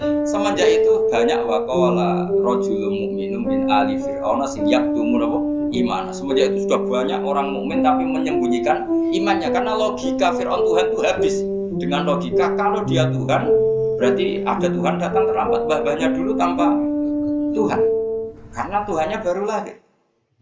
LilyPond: \new Staff \with { instrumentName = "tuba" } { \time 4/4 \tempo 4 = 105 d'4 a4 ais4 f4 | g2 c'4 cis'4 | d'2 fis4 g4~ | g4. c'4 f'4 e'8~ |
e'8 b4 c'8 b8 a4 g8~ | g8 f4 g4 c4 a8~ | a8 g4 f4 a8 ais4 | c'4 d'2 a4 | }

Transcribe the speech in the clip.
Semenjak itu banyak wakola rojulum mukminum min ali Fir'aun sing yaktumu napa iman. Semenjak itu sudah banyak orang mukmin tapi menyembunyikan imannya karena logika Fir'aun Tuhan itu habis. Dengan logika kalau dia Tuhan berarti ada Tuhan datang terlambat. Bahnya dulu tanpa Tuhan. Karena Tuhannya baru lahir.